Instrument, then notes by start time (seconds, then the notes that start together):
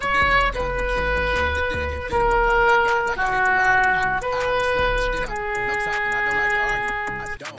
oboe
0.00 C#5
0.54 B4
2.11 A#4
3.16 F#4
4.21 B4
5.28 G#4